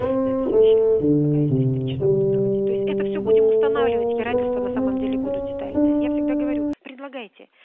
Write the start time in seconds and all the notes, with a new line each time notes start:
0.00 C4
0.51 A3
1.00 D3
1.49 C3
2.00 G3
3.25 A3
3.75 A#3
4.29 B3
4.74 C4
5.23 C#4
5.74 D4